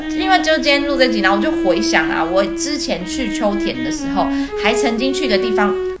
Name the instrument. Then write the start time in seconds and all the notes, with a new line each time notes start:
viola
0.00 D#4
0.49 E4
3.00 D#4
3.50 E4
3.73 D#4
3.97 C#4
4.47 G#4
4.97 F#4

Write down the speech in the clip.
因为就今天录这集，然后我就回想啊，我之前去秋田的时候，还曾经去一个地方，